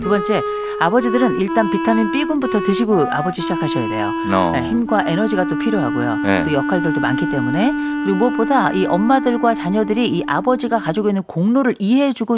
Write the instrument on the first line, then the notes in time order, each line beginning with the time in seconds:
clarinet
0.01 G#4
0.97 F#4
1.44 E4
2.38 F#4
2.87 B3
3.36 E4
4.83 D4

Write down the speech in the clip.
두 번째 아버지들은 일단 비타민 B군부터 드시고 아버지 시작하셔야 돼요. 어. 네, 힘과 에너지가 또 필요하고요. 네. 또 역할들도 많기 때문에 그리고 무엇보다 이 엄마들과 자녀들이 이 아버지가 가지고 있는 공로를 이해해주고